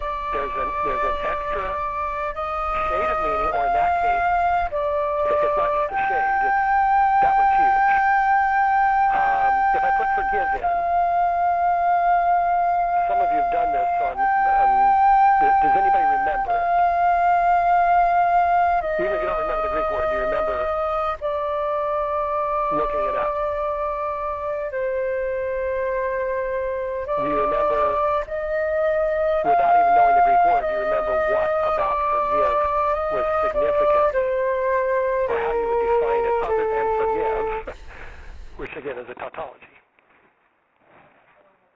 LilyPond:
\new Staff \with { instrumentName = "flute" } { \time 4/4 \tempo 4 = 51 d''2 dis''4 f''4 | d''4 g''2.~ | g''4 f''2. | g''2 f''2 |
dis''2 d''2~ | d''4 c''2 d''4 | dis''4 f''4 dis''4 d''4 | dis''8 d''8 c''4 ais'4 a'4 | }